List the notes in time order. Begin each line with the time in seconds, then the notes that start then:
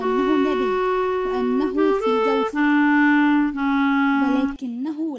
0.00 F#4
1.75 G4
2.00 A4
2.52 D4
3.53 C#4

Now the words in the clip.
أنه نبي. وأنه في جوفه ولكنه